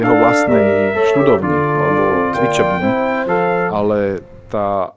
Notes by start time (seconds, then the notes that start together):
0.00 D4 A4 D5 F5
0.47 G3 A#4 E5
0.94 A3 A4 C#5
1.17 G4
1.40 D3 F4 A4 D5
1.87 D4
2.11 C4
2.33 A#3 D5 G5
2.80 C4 E4 C5
3.26 F3 A4 F5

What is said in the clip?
jeho vlastnej študovni alebo cvičebni, ale tá